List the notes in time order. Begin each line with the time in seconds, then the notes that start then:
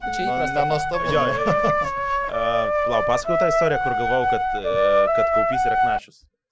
0.01 F#5
0.93 C#5
1.38 D5
1.84 C#5
2.31 D5
3.24 E5
3.69 F#5
4.63 D5
5.06 E5
5.52 F#5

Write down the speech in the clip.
Čia įprasta. Nenuostabu. Jo, jo, jo. uh, Plau, pasakau tą istoriją, kur galvau, kad, uh, kad kaupys yra Knašius.